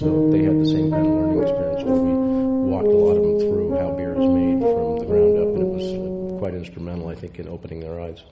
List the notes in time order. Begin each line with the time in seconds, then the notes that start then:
0.00 D#3
0.91 D#4
1.38 C#4
1.85 C4
2.78 G#3
3.69 C#4
4.15 C4
4.60 A#3
5.08 G#3
5.54 F#3